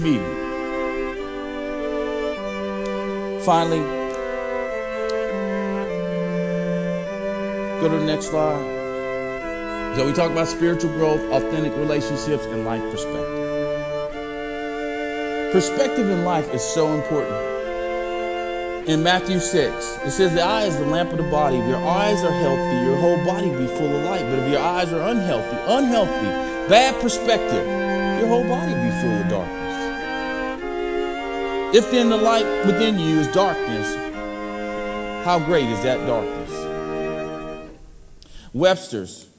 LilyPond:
<<
  \new Staff \with { instrumentName = "violin" } { \time 4/4 \tempo 4 = 51 c''4 d''2 e''4~ | e''4 d''2 e''4~ | e''4 cis''2 d''4 | f''2 e''4 f''4 |
g''2 a''2 | f''4 g''2 f''8 g''8 | gis''4 g''4 f''4 dis''8 f''8 | g''4 f''2 dis''4 | }
  \new Staff \with { instrumentName = "violin" } { \time 4/4 g'4. a'8 b'4 c''4~ | c''2 b'4 c''4 | b'4 a'2. | d''2 c''2 |
d''4 c''2.~ | c''4 d''4 c''2~ | c''4 ais'4 gis'8 ais'8 c''4 | g'4 c''4 ais'8 gis'8 g'4 | }
  \new Staff \with { instrumentName = "viola" } { \time 4/4 e'4 d'4 g'2 | a'2 g'2 | e'2. d'4 | a'2~ a'8 g'8 f'4~ |
f'4 e'4 f'2~ | f'2 e'4 f'4~ | f'8 dis'8 cis'8 dis'8 f'8 g'8 gis'4 | dis'2 d'4 ais4 | }
  \new Staff \with { instrumentName = "cello" } { \time 4/4 c'4 b4 g4 c'8 b8 | a8 g8 f4 g4 c4 | gis4 a4 a,4 d4 | d'2 a2 |
ais4 c'4 f2 | a4 ais4 c'8 ais8 a8 g8 | f4 ais8 c'8 cis'4 c'8 d'8 | dis'4 gis4 ais4 dis4 | }
>>